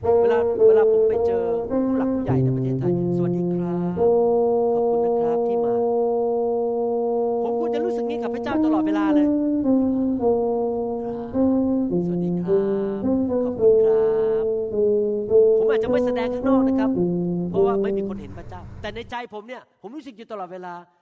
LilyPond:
\new Staff \with { instrumentName = "tuba" } { \time 4/4 \tempo 4 = 106 ais4 a4 ais4 c'4 | c4 f2 ais4~ | ais1~ | ais2. dis'4 |
d'4 c'4 ais2 | c'4 f4 g4 c'8 b8 | a2 gis4 a4 | b4 c'4 f4 g4 | }